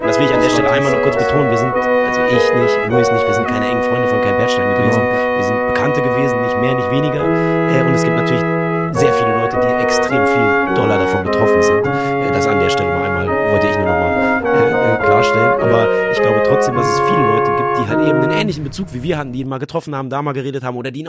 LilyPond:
<<
  \new Staff \with { instrumentName = "trumpet" } { \time 4/4 \tempo 4 = 104 e''2. dis''4~ | dis''8 e''8 fis''4 dis''2~ | dis''1~ | dis''8 e''2. cis''8~ |
cis''8 dis''4 f''4 fis''4 dis''8~ | dis''8 f''2~ f''8 dis''4 | f''4 fis''4 f''4 dis''4~ | dis''4 cis''2 ais'4 | }
  \new Staff \with { instrumentName = "horn" } { \time 4/4 b'4 cis''2 b'4~ | b'4 cis''4 b'2~ | b'1~ | b'2.~ b'8 cis''8~ |
cis''8 b'8 ais'8 gis'4 ais'4 gis'8~ | gis'1~ | gis'4 ais'8 c''8 cis''4. c''16 ais'16 | c''4 gis'2 fis'4 | }
  \new Staff \with { instrumentName = "trombone" } { \time 4/4 gis'2 fis'2 | gis'4 fis'2.~ | fis'1~ | fis'8 gis'2. fis'8~ |
fis'4. cis'2 c'8~ | c'8 cis'2~ cis'8 dis'4~ | dis'4 cis'8 dis'8 f'4 ais'4 | gis'8 fis'8 f'2 dis'4 | }
  \new Staff \with { instrumentName = "tuba" } { \time 4/4 e'8 dis'8 cis'8 b8 ais4 b4 | ais8 gis8 ais4 b2~ | b1~ | b8 e2. ais8~ |
ais8 b4 cis'4 fis4 gis8~ | gis8 cis2~ cis8 cis'4~ | cis'8 c'8 ais4 gis4 fis4 | gis4 cis2 dis4 | }
>>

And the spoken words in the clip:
und das will ich an Das der Stelle einmal noch kurz betonen, wir sind, also ich nicht, Luis nicht, wir sind Ja. keine engen Freunde von Kai Bertstein Genau. gewesen. Ja. Wir sind Bekannte gewesen, nicht mehr, nicht weniger. Äh, und es gibt natürlich sehr viele Leute, die extrem viel Dollar davon betroffen sind. Äh, das an der Stelle mal einmal wollte ich nur noch mal äh, äh, klarstellen. Aber ich glaube trotzdem, dass es viele Leute gibt, die halt eben einen ähnlichen Bezug wie wir hatten, die ihn mal getroffen haben, da mal geredet haben oder die ihn